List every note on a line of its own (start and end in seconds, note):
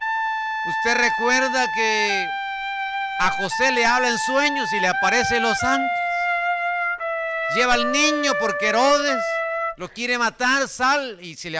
0.00 2.07 A5
2.07 3.47 G5
3.49 4.89 A5
4.91 5.59 G5
5.59 6.98 F5
6.99 7.69 E5
7.70 9.07 D5
9.07 9.76 E5